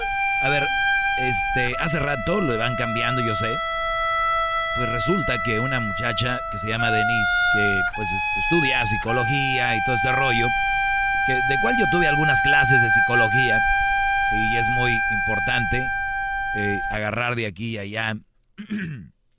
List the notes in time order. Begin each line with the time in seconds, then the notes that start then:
0.00 G5
1.71 E5
6.77 F5
7.92 G#5
9.06 G5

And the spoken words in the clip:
A ver, este, hace rato lo van cambiando, yo sé. Pues resulta que una muchacha que se llama Denise, que pues es- estudia psicología y todo este rollo, que, de cual yo tuve algunas clases de psicología, y es muy importante eh, agarrar de aquí y allá